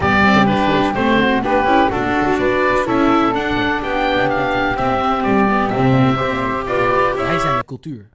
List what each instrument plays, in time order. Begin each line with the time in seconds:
0.00 double bass G3, viola B3, flute G4, oboe D5
0.23 viola C4
0.45 viola D4, oboe B4
0.94 double bass A3, viola C4, oboe C5
1.18 flute F#4
1.42 double bass B3, viola D4, flute G4, oboe B4
1.64 double bass C#4, viola E4
1.89 double bass D4, flute F#4, viola F#4, oboe A4
2.38 flute B4, oboe D5
2.85 double bass C#4, viola E4, flute A4, oboe E5
3.34 double bass D4, viola D4, oboe F#5
3.81 double bass B3, flute G4, oboe G5
4.29 oboe F5
4.75 viola C4, double bass C4, oboe E5
5.23 double bass G3, oboe D5
5.48 viola B3
5.69 double bass C3, viola C4, oboe E5
6.15 double bass C4, viola G4, flute C5
6.66 double bass F4, flute B4, oboe D5
7.15 double bass E4, flute C#5, oboe E5